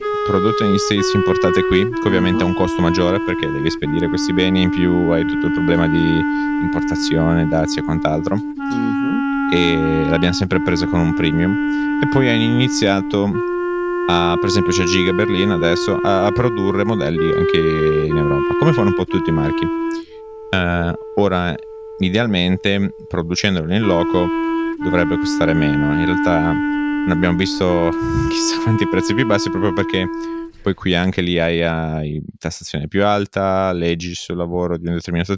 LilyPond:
\new Staff \with { instrumentName = "clarinet" } { \time 4/4 \tempo 4 = 63 gis'4 fis'4 e'2 | d'1~ | d'4 cis'2 d'4~ | d'2 f'2~ |
f'2 g'4 f'4 | e'4 a'2.~ | a'4 e'4 d'2~ | d'4 e'2. | }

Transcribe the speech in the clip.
prodotte negli States importate qui, che ovviamente ha Mhm. un costo maggiore perché devi spedire questi beni, in più hai tutto il problema di importazione, dazi e quant'altro Mhm. e l'abbiamo sempre presa con un premium e poi hanno iniziato a, per esempio c'è Giga Berlin adesso a, a produrre modelli anche in Europa. Come fanno un po' tutti i marchi? Eh, ora idealmente producendolo in loco dovrebbe costare meno. In realtà non abbiamo visto chissà quanti prezzi più bassi proprio perché poi qui anche lì hai, hai tassazione più alta leggi sul lavoro di un determinato